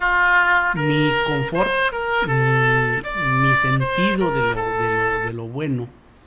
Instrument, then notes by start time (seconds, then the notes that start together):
oboe
0.00 F4
0.75 A#4
1.54 C5
1.92 A#4
2.27 A4
3.03 D5
3.79 C5
4.19 A#4
4.55 A4